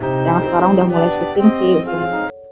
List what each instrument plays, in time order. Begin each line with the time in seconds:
0.00 double bass C3, saxophone D#4, horn G4, clarinet C5
0.45 double bass C4
0.90 double bass B3, saxophone D4, clarinet D5
1.36 saxophone C4, double bass C4, clarinet D#5
1.82 saxophone F4, horn G#4, clarinet F5
2.09 saxophone D#4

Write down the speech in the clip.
yang sekarang udah mulai shifting sih untungnya.